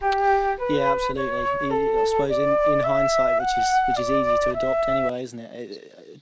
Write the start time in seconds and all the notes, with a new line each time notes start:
0.01 G4
0.58 B4
1.15 C#5
1.70 A4
2.29 D5
2.83 E5
3.39 F#5
3.96 D5
4.53 E5